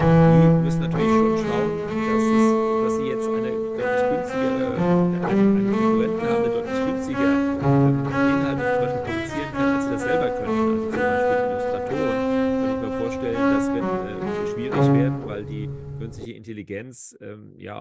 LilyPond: \new Staff \with { instrumentName = "double bass" } { \time 4/4 \tempo 4 = 126 e2 a4 gis4 | a1 | b4 c'4 f4 g4 | a4 ais4 c'4 cis'4 |
cis4 cis'4 b4 e'8 dis'8 | cis'4 b4 a4 b4~ | b4 c'2. | cis'4 fis4 gis4 cis4 | }